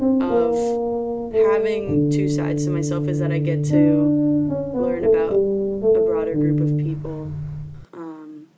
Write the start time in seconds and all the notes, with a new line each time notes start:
0.00 C4
0.29 A#3
1.32 A3
1.88 D3
3.69 D4
4.48 C#4
4.73 B3
5.03 A3
5.29 G3
5.81 A3
6.32 D3